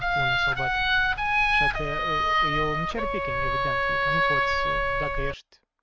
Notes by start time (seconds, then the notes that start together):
0.00 F5
0.55 F#5
1.17 G#5
1.74 D#5
2.96 C#5